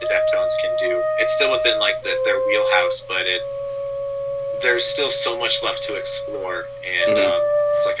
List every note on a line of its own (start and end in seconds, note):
0.00 2.00 D#5
2.02 2.99 C5
2.99 6.98 C#5
6.98 7.98 D5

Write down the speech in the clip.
the Deftones can do. It's still within like the, their wheelhouse, but it there's still so much left to explore, and Mhm. um, it's like